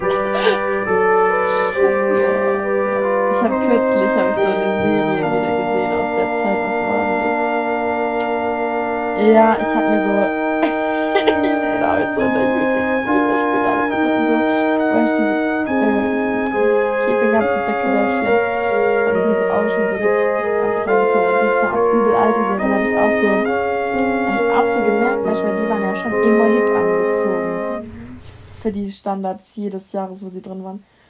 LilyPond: <<
  \new Staff \with { instrumentName = "trumpet" } { \time 4/4 \tempo 4 = 69 d''1 | c''4 g''4 f''2~ | f''2. g''4~ | g''2 gis''2 |
g''4 fis''4 gis''2 | f''2 dis''2 | f''4 cis''4 dis''4 f''4~ | f''4 dis''2. | }
  \new Staff \with { instrumentName = "horn" } { \time 4/4 b'4 a'8 b'8 c''4 b'4 | c''4 ais'2.~ | ais'1~ | ais'2 c''4 ais'4~ |
ais'2 gis'4 c''4 | cis''2. c''8 ais'8 | c''4 ais'4 gis'2 | ais'2 gis'2 | }
  \new Staff \with { instrumentName = "trombone" } { \time 4/4 g'4 a'4 g'4. f'8 | dis'2 d'2~ | d'2. dis'4~ | dis'2. f'4 |
dis'2. gis'4~ | gis'4 ais'2 gis'4 | f'2 dis'4 cis'4~ | cis'2 c'2 | }
  \new Staff \with { instrumentName = "tuba" } { \time 4/4 g4 fis4 g2 | c'4 g8 dis8 ais2~ | ais2. dis'4~ | dis'4 d'4 c'4 d'4 |
dis'2 c'4 gis4 | cis'8 c'8 ais8 gis8 fis4 gis4 | a4 ais4 c'4 cis'8 c'8 | ais8 gis8 fis4 gis2 | }
>>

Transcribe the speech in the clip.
Boah, ja. Ich habe kürzlich habe ich so eine Serie wieder gesehen aus der Zeit. Was war denn das? Ja, ich habe mir so ich bin auch jetzt so in der YouTube-Spirale versuchen, so, weil ich diese äh, Keeping Up with the Kardashians habe ich mir so Ausschnitte reingezogen und die ist ja auch übel alt, die Serie. Da habe ich auch so, hab ich auch so gemerkt, weißt, weil die waren ja schon immer hip angezogen mhm. für die Standards jedes Jahres, wo sie drin waren.